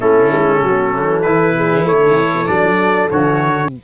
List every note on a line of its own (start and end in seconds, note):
0.00 0.31 A3
0.00 1.24 C#4
0.00 0.61 E4
0.00 1.21 A4
0.31 0.62 G#3
0.63 1.24 F#3
0.63 0.94 F#4
0.95 1.56 A4
1.21 1.83 E3
1.21 2.47 E4
1.21 1.83 B4
1.56 1.87 G#4
1.83 2.45 A3
1.83 3.68 A4
1.83 2.47 C#5
2.47 3.10 F#3
2.47 3.08 D4
2.47 3.08 D5
3.10 3.68 D3
3.10 3.68 F#4
3.10 3.68 C#5